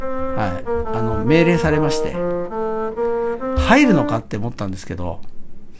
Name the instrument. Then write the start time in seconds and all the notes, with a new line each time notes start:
bassoon
0.00 C4
0.65 A#3
0.84 A3
1.25 A#3
1.68 D#3
2.12 F3
2.49 A3
2.95 A#3
3.39 C4
3.77 D4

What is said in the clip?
はい、あの命令されまして。入るのかって思ったんですけど